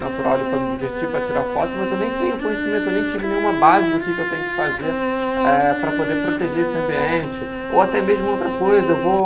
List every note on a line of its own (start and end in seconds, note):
0.00 0.80 C4
0.80 1.60 B3
1.60 2.39 C4
2.39 3.19 D4
3.21 4.00 E4
4.00 4.80 F4
4.80 5.60 C4
5.60 6.40 D4
6.40 7.20 B3
7.20 9.20 C4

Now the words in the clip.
natural para me divertir, para tirar foto, mas eu nem tenho conhecimento, eu nem tive nenhuma base do que, que eu tenho que fazer é, para poder proteger esse ambiente. Ou até mesmo outra coisa, eu vou